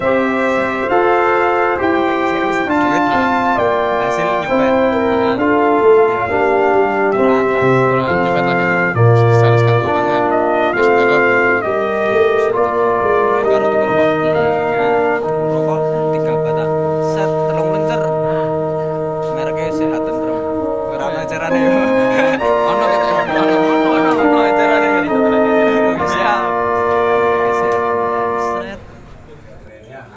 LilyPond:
<<
  \new Staff \with { instrumentName = "trumpet" } { \time 4/4 \tempo 4 = 67 e''4 f''4 g''4 a''4 | g''2 f''2 | e''4 f''4 d''4. dis''8 | f''4 dis''4 d''4 dis''4 |
f''4 g''2.~ | g''1 | gis''4 ais''4 g''4 f''4 | dis''4 d''2. | }
  \new Staff \with { instrumentName = "horn" } { \time 4/4 c''2. f''4 | d''4 c''8 ais'8 a'4 g'4~ | g'4 a'4 f'2~ | f'4 ais'2.~ |
ais'1~ | ais'1 | c''4 d''4 ais'2 | a'4 ais'2. | }
  \new Staff \with { instrumentName = "trombone" } { \time 4/4 g'4 a'4 g'4 f'4~ | f'4 e'4 f'4 d'4 | c'2 ais4 d'4 | c'4 g'4 f'4 dis'4~ |
dis'8 d'8 dis'2.~ | dis'1~ | dis'4 f'4 dis'4 d'4 | dis'4 f'2. | }
  \new Staff \with { instrumentName = "tuba" } { \time 4/4 c'4 f'4 e'4 d'8 c'8 | ais4 c'4 d'8 a8 ais8 g8 | c'8 c8 f4 ais,4 ais4 | a4 g8 a8 ais8 gis8 g8 dis8 |
ais4 dis2.~ | dis2 dis'4 cis'4 | c'4 ais4 dis'4 d'4 | c'4 ais2. | }
>>